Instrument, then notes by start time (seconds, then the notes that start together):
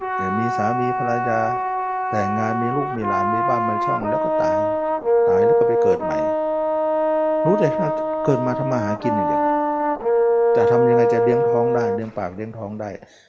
trombone
0.00 F#4
3.00 F4
4.03 D#4
5.01 A#3
5.99 D#4
9.00 D4
10.01 A#3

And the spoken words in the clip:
มีสามีภรรยาแต่งงานมีลูกมีหลานมีบ้านมีช่อง แล้วก็ตายตายแล้วก็ไปเกิดใหม่รู้แต่เกิดมาทำมาหากินอย่างเดียวจะทำยังไงจะเลี้ยงท้องได้เลี้ยงปากเลี้ยงท้องได้